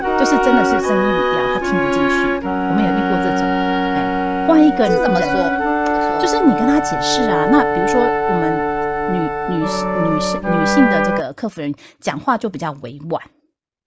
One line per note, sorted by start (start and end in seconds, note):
0.00 0.42 D#4
0.00 1.59 F#4
0.00 0.82 A#4
0.00 0.80 F#5
0.42 0.82 C#4
0.81 1.60 B3
0.81 1.61 D#5
0.81 2.41 G#5
1.59 2.40 C#4
1.59 2.39 F4
1.59 2.41 C#5
2.41 4.83 F#3
2.41 4.78 C#4
2.41 4.81 A#4
2.41 9.60 F#5
4.78 5.21 B3
4.78 11.18 D4
4.78 5.58 B4
5.21 5.61 C#4
5.58 6.43 D4
5.58 10.38 A4
6.43 9.61 D3
9.60 10.41 F#3
9.60 10.40 D5
10.41 11.20 G3
10.41 11.20 G4
10.41 11.20 B4